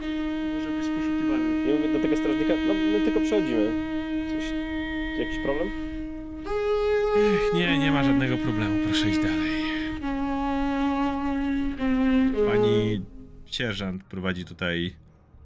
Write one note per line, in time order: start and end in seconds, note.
0.00 6.45 D#4
6.45 7.63 G#4
7.65 8.24 C#4
8.25 10.01 D#4
10.01 11.77 C#4
11.78 12.33 C4
12.33 12.92 G#3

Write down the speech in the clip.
to może być poszukiwany. I mówię do tego strażnika, no my tylko przechodzimy. Coś, jakiś problem? Ech, nie, nie ma żadnego problemu, proszę iść dalej. Pani sierżant prowadzi tutaj